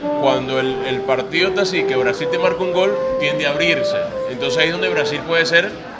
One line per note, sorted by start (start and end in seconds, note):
0.01 0.43 D4
0.43 1.29 G4
1.30 1.73 F#4
1.73 2.15 G4
2.15 2.58 B4
2.58 3.45 C5
3.46 4.10 D5
4.10 4.32 C5
4.35 4.74 B4
4.74 5.17 A4